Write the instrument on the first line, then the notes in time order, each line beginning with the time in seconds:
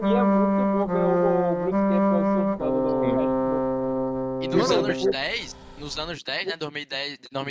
bassoon
0.00 G3
0.86 F3
1.70 G3
2.58 C3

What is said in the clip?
E é muito bom ver o, o Bruce Campbell surtando no, Sim. Ash- no E nos Mano, anos depois- 10, nos anos 10, né, 2010, de